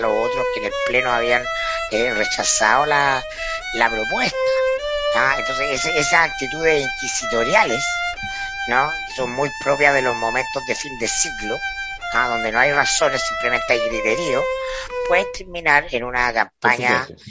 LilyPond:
\new Staff \with { instrumentName = "violin" } { \time 4/4 \tempo 4 = 125 b'4. cis''8 dis''4 e''4 | fis''4 dis''2 e''8 fis''8 | g''4 c''4 d''4 e''4 | f''4 g''2 e''4 |
f''4 g''2 a''4~ | a''2. g''4~ | g''4 f''4 g''4 e''4~ | e''8 d''8 c''2 b'4 | }